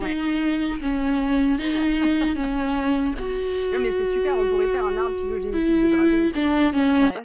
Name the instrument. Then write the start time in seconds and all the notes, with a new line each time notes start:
viola
0.01 D#4
0.80 C#4
1.58 D#4
2.35 C#4
3.18 F#4
5.53 E4
6.35 D4
6.73 C#4